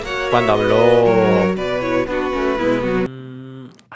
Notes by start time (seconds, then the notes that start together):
0.00 A#3 F#4 C#5 F#5
0.30 E5
0.50 B3 D#5
0.57 B4
1.04 F#3 A#4 C#5
1.56 B2 B4 D5
1.81 E4 C#5
2.06 B3 D4 F#4 B4
2.31 A3 C#4
2.58 G#3 B3 E4
2.81 F#3 F#4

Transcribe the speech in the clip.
cuando habló. mm,